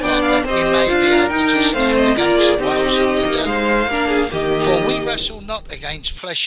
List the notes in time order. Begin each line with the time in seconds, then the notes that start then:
0.00 B3 D4 D5 G5
0.22 F5
0.44 C4 G4 C5 D#5
0.87 D4 F4 F5
1.10 A#4
1.29 D#4 G5
1.54 D4
1.72 A3 C4 C5 F5
1.95 D#5
2.16 A#3 F4 A#4 D5
2.38 G#4
2.57 C4 D#4 G4 D#5
3.25 A#3
3.45 G#3 C5 F5
3.86 A#3 D4 A#4
4.07 G#4
4.29 D#3 A#3 G4 D#5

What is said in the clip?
God that you may be able to stand against the wiles of the devil. For we wrestle not against flesh